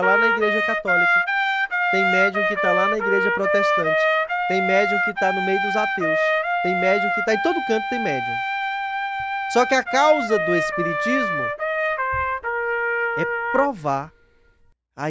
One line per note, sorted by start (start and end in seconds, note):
0.01 0.40 A#4
0.40 0.83 D#5
0.86 1.26 F5
1.26 1.69 G5
1.70 2.33 F5
2.33 2.55 D#5
2.55 2.98 D5
2.99 3.42 A#4
3.43 3.83 D5
3.83 4.26 D#5
4.29 5.14 F5
5.15 6.00 G5
6.00 6.43 D#5
6.43 7.29 F5
7.29 9.86 G5
9.86 10.28 F5
10.28 10.71 D#5
10.71 11.57 D5
11.58 11.97 D#5
11.97 12.40 C5
12.43 13.72 A#4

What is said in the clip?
lá na igreja católica. Tem médium que está lá na igreja protestante. Tem médium que está no meio dos ateus. Tem médium que está em todo canto, tem médium. Só que a causa do espiritismo é provar a